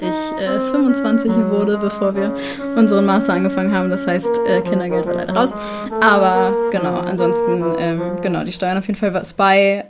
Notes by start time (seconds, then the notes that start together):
0.00 D#4
0.45 C4
0.84 C#4
1.27 F#3
1.70 G#3
2.13 C#3
2.56 C#4
4.21 A#3
4.63 F3
4.88 D#3
5.04 F3
5.28 F#3
5.49 G#3
5.89 A3
6.32 A#3
6.73 F3
7.17 A#3
7.58 E3
7.96 F3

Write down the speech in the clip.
ich äh, 25 wurde, bevor wir unseren Master angefangen haben. Das heißt, äh, Kindergeld war leider raus. Aber genau, ansonsten, ähm, genau, die Steuern auf jeden Fall was bei.